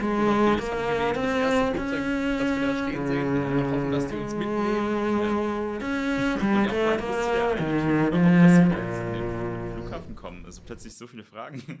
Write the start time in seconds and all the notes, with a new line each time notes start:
0.00 G#3
0.58 A#3
1.14 C4
1.77 C#4
2.93 C#3
4.09 G#3
5.80 C#4
6.40 G3
6.70 A3
6.99 A#3
7.59 D#3
8.12 F3
8.75 A#2